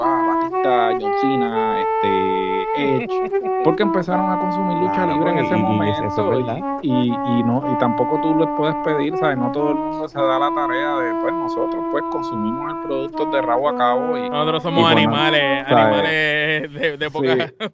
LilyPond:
\new Staff \with { instrumentName = "saxophone" } { \time 4/4 \tempo 4 = 119 e'4 fis'4 g'4 a'4~ | a'2 fis'8 g'16 fis'8. e'8 | d'1~ | d'4 cis'8 d'8 cis'4 d'4~ |
d'2 fis'8 cis'8 dis'4 | e'1~ | e'2 dis'4 b4~ | b4 cis'8 d'8 e'8 cis'8 d'4 | }